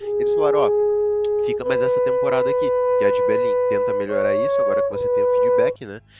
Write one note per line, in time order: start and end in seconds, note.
0.00 1.61 G#4
1.61 4.08 B4
4.08 4.90 C#5
4.91 5.73 B4